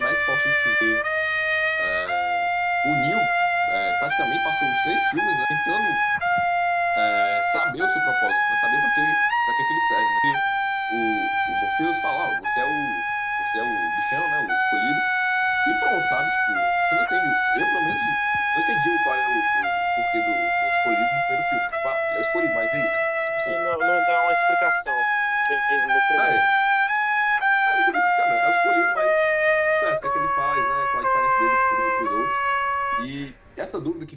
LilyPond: \new Staff \with { instrumentName = "trumpet" } { \time 4/4 \tempo 4 = 58 d''4 dis''4 f''2 | g''4 gis''4 f''4. fis''8 | gis''4 ais''4 g''2 | gis''2 fis''2 |
f''8 fis''8 gis''2 f''4~ | f''4 e''2 f''4 | gis''4 g''4 gis''8 g''8 f''4 | dis''4 cis''4 c''4 cis''4 | }